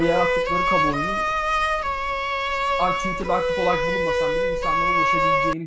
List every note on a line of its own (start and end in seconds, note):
0.00 0.46 B4
0.46 0.92 C#5
0.92 1.83 D#5
1.83 3.21 C#5
3.23 4.62 B4
4.62 5.53 C#5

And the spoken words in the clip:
yarattıkları kamuoyunun Twitter'da aktif olarak bulunmasan bile insanlara ulaşabileceğini